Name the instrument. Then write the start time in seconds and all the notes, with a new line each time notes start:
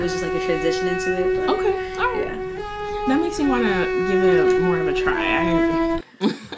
cello
0.00 F#4
2.57 G#4
3.42 F#4
5.14 E4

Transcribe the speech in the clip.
was just like a transition into it. But okay. All right. yeah, That makes me want to give it a, more of a try. I